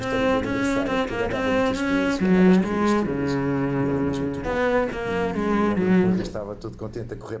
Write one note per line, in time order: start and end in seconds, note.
0.00 0.43 C4
0.44 0.86 C#4
0.86 1.08 C4
1.08 1.30 A#3
1.31 1.75 C4
1.75 2.18 C#4
2.19 2.63 F#3
2.64 3.05 G#3
3.05 4.44 C#3
4.44 4.88 B3
4.92 5.34 A#3
5.34 5.76 G#3
5.76 6.19 F#3